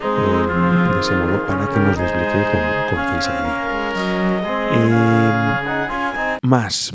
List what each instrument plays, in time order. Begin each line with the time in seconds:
0.00 cello G#3, trombone C4, oboe D#4, clarinet G#4
0.47 cello F3, oboe F4
0.98 cello D#3
1.47 cello C#3, trombone C#4
1.72 oboe G4, clarinet A#4
1.94 cello G#3, trombone D#4, oboe G#4, clarinet C5
2.94 trombone C#4, cello C#4, clarinet F5
3.20 cello C4
3.43 cello A#3, oboe A#4
3.71 cello G#3
3.94 cello F#3, clarinet D#5
4.43 cello G#3, trombone C4, oboe G#4
4.89 cello C#3, trombone C#4, clarinet F5
5.64 trombone D#4, clarinet F#5
5.88 cello C#4, trombone F4, clarinet G#5
6.15 cello C4, trombone D#4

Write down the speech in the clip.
eh, de ese modo para que nos desbloquee con, con Face ID. Eh, más,